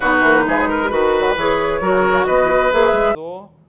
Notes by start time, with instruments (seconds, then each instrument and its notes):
0.00 bassoon B3, clarinet D#4, oboe F#4, flute B4
0.23 bassoon A#3
0.46 bassoon G#3, oboe G#4
0.68 oboe A#4
0.89 bassoon D#3, clarinet F#4, oboe B4
1.36 bassoon E3, clarinet G#4, flute C#5
1.81 bassoon F#3, clarinet F#4, oboe A#4
2.26 bassoon B3, oboe B4, flute D#5
2.71 bassoon A#3, clarinet G#4, flute E5
2.92 bassoon G#3